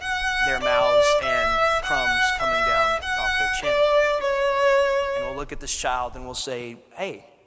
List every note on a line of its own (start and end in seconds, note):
0.00 0.60 F#5
0.61 1.21 D5
1.22 1.82 E5
1.82 2.39 F#5
2.39 2.99 E5
3.02 3.62 F#5
3.63 4.20 D5
4.20 5.40 C#5